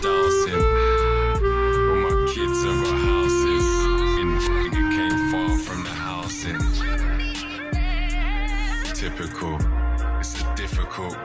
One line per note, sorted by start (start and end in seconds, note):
0.02 0.49 G4
0.50 1.41 A4
1.41 2.34 G4
2.35 4.70 F4
4.70 5.64 D#4
5.64 10.77 D4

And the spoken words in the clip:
douse him. All my kids have got houses. In it came far from the housing. Typical. It's a difficult